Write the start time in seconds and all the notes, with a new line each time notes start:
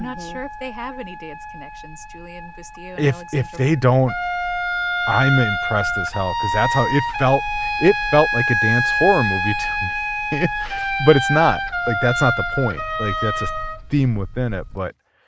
0.00 G#5
4.07 F5
6.12 A#5
7.13 G#5
10.70 G5
11.71 F5
12.76 D#5